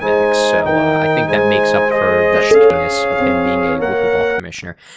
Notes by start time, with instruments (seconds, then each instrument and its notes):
0.00 tuba G#3, trombone D#4, horn C5, trumpet G#5
0.65 tuba D#3, horn A#4, trumpet G5
1.26 tuba G#3, horn C5, trumpet G#5
1.90 trombone G#4, trumpet D#5
2.51 tuba C#4, horn C#5, trumpet F5
3.19 tuba C4
3.79 tuba A#3, trombone A#4, trumpet F#5